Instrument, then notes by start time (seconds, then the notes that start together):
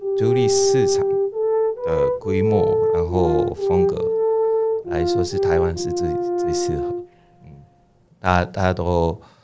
horn
0.00 G4
1.32 A4
1.76 B4
2.23 A4
3.09 F4
3.56 G4
3.94 A4
4.85 F4
5.29 G4
5.74 F4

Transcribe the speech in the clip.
独立市场的规模，然后风格来说，是台湾是最最适合。嗯，大家大家都